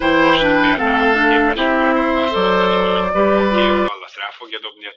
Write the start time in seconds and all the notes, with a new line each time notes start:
0.00 E3 E4 C5 G5
0.39 D4 B4
0.76 A3 C4 A4 F5
1.13 D4
1.54 C4 E4 G4 E5
1.94 C5
2.29 F#3 A4 D5
3.14 G3 G4 B4
3.50 F4